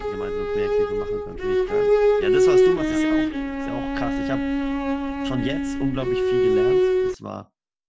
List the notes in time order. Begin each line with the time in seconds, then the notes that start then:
0.00 G#4
1.38 F#4
1.67 G#4
2.22 F#4
2.75 D#4
3.31 C#4
6.02 F#4